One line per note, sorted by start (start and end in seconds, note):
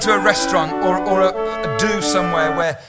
0.00 0.33 B3
0.00 0.34 D4
0.00 0.66 B4
0.00 0.67 G5
0.35 0.68 C#4
0.35 0.67 E4
0.67 1.32 D4
0.67 1.00 F#4
0.67 0.96 A4
0.67 1.32 F#5
0.96 1.29 B4
1.03 1.32 G4
1.32 1.98 A3
1.32 2.62 A4
1.32 2.01 C#5
1.32 1.98 E5
1.98 2.30 D4
1.98 2.62 D5
1.98 2.62 F#5
2.30 2.62 C#4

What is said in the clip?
to a restaurant or, or a, a do somewhere where